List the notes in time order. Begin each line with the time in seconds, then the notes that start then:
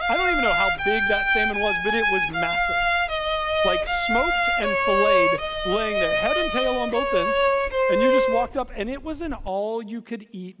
0.00 F5
0.78 G5
1.53 G#5
2.33 F5
3.08 D#5
3.86 F5
4.63 C#5
5.38 D#5
6.93 C#5
7.71 C5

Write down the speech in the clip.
I don't even know how big that salmon was, but it was massive. like smoked and filleted, laying there, head and tail on both ends. And you just walked up, and it was an all you could eat.